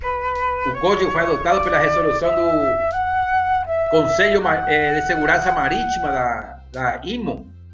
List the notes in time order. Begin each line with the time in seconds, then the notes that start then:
0.02 B4
0.74 C#5
1.49 D5
2.23 E5
2.91 F#5
3.66 E5
4.41 F#5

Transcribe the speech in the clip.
o código foi adotado pela resolução do Conselho eh, de Segurança Marítima da, da IMO,